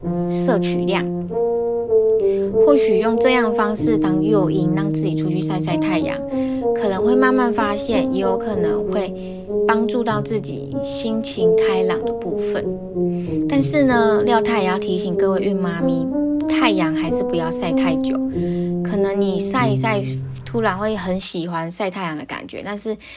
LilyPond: \new Staff \with { instrumentName = "tuba" } { \time 4/4 \tempo 4 = 95 f2 ais4 a8 g8 | a4 ais4 dis2~ | dis4 dis'8 cis'8 c'8 ais8 gis4 | cis'8 c'8 ais8 gis8 fis4 gis4 |
cis4 cis'4 a4 ais8 gis8 | fis8 f8 dis8 cis8 gis2 | g4 c'8 d'8 dis'4 b4 | c'4 f4 g4 c4 | }